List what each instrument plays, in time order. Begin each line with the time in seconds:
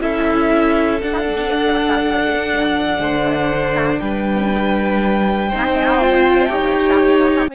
0.00 cello C#4, viola E4, violin A4 E5
1.01 viola D4, cello D4, violin F#5
2.99 cello D3, violin C5
3.99 cello G3, violin B4 G5
5.48 viola D#4, violin C5
5.54 cello C4
6.01 viola F4
6.49 cello D#4, viola G4, violin C#5